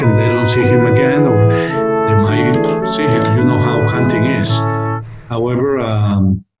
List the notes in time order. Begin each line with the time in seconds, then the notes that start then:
0.00 B2 D#4 F#4 B4
0.60 D#3 B3
1.14 E3 E4 G#4
1.67 C#3 A3 A4
2.25 D3 D4 F#4
2.52 E3 G#4
2.79 F#3 C#4 A4
3.08 E3
3.36 D3 F#4 B4
3.90 E3 G#3 E4
4.46 A2 C#4 A4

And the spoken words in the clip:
and they don't see him again, or they might see him. You know how hunting is. However, um,